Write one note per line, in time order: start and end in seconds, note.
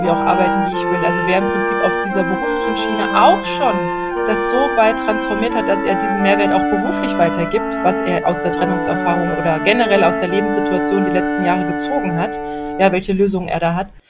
0.00 0.70 G3
0.00 0.68 E4
0.00 0.70 A#4
0.00 0.72 G5
0.69 1.38 F3
0.69 2.06 F4
0.69 1.39 A4
0.69 1.39 A5
1.38 2.06 A#3
1.38 2.08 D5
1.38 3.42 G5
2.08 2.40 C4
2.08 2.42 E4
2.08 4.12 C5
2.40 2.74 A#3
2.40 2.59 D4
2.59 3.44 E4
2.75 3.08 A3
3.08 3.42 G3
3.42 4.11 F3
3.42 4.79 F4
3.42 4.10 A5
4.10 4.79 A#3
4.10 4.82 D5
4.10 5.46 G5
4.79 5.47 C4
4.79 6.15 E4
4.79 5.48 C5
5.48 6.16 C#4
5.48 6.84 A4
5.48 5.82 A5
5.85 6.17 G5
6.16 7.52 D4
6.16 6.83 D4
6.16 6.83 F#5
6.83 7.51 G3
6.83 7.52 B4
6.83 8.19 E5
7.52 8.20 A3
7.52 8.20 C#4
7.52 12.98 A4
8.20 8.55 D3
8.20 9.90 D4
8.20 9.58 F#5
8.55 8.89 E3
8.90 9.25 F#3
9.25 9.55 D3
9.55 10.23 A3
9.55 10.26 E5
9.90 10.24 C#4
10.26 12.99 D3
10.26 12.98 D4
10.26 13.00 F#5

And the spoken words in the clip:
wie auch arbeiten, wie ich will. Also wer im Prinzip auf dieser beruflichen Schiene auch schon das so weit transformiert hat, dass er diesen Mehrwert auch beruflich weitergibt, was er aus der Trennungserfahrung oder generell aus der Lebenssituation die letzten Jahre gezogen hat, ja, welche Lösungen er da hat